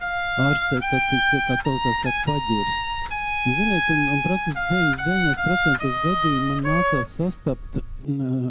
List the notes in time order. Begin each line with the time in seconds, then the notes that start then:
0.00 F5
0.81 G5
1.64 A#5
2.05 G#5
2.26 A#5
3.10 G#5
4.55 F5
4.97 F#5
5.37 F5
5.79 D#5
6.63 C#5